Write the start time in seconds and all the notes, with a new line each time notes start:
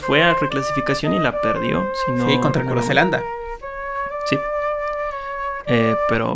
0.01 C5
0.49 D5
1.03 D#5
1.31 D5
1.55 C5
2.55 A#4
3.61 C#5
4.09 D5
5.11 C#5
5.65 D5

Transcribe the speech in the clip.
fue a reclasificación y la perdió. Si no sí, contra Nueva. Zelanda. Sí. Eh, pero